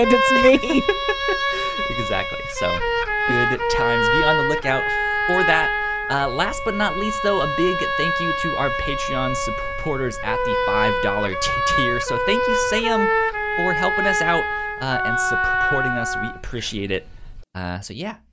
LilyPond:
\new Staff \with { instrumentName = "oboe" } { \time 4/4 \tempo 4 = 117 c''4 cis''2.~ | cis''4 c''8 ais'8 gis'4 ais'4~ | ais'4 gis'2. | cis''1~ |
cis''1 | b'2 cis''4. b'8~ | b'4 a'4 gis'2~ | gis'4 fis'2. | }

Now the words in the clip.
and it's me. exactly. So good times. Be on the lookout for that. Uh, last but not least, though, a big thank you to our Patreon supporters at the $5 t- tier. So thank you, Sam, for helping us out uh, and supporting us. We appreciate it. Uh, so, yeah,